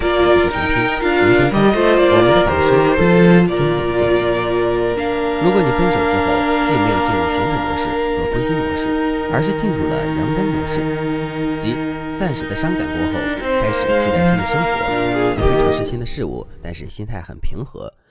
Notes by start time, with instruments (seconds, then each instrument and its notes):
0.00 cello A#3, viola F4, violin A#4 D5
0.51 cello D#4, viola D#4, violin G5
1.00 cello D4, viola F4, violin F5
1.51 cello G3, viola G4, violin D#5
1.74 cello A3, viola F4, violin C5
1.97 cello A#3, violin D5
2.23 violin A#4
2.47 cello D#3, viola G4, violin C5
2.96 cello F3, viola F4, violin A4
3.48 cello A#2, violin A#4 D5
4.95 cello A#3, viola D4, violin F5
8.30 viola D#4, cello D#4, violin G5
9.29 cello D#3
12.39 cello D#4
13.13 cello D4
13.40 cello C4, violin C5
13.65 cello A#3
13.87 cello G#3, violin F5
14.15 cello F3
14.37 cello A#3, violin A#4
14.87 cello A#2, viola D4
15.13 violin G#4
15.36 cello D#3, viola A#3, violin G4 D#5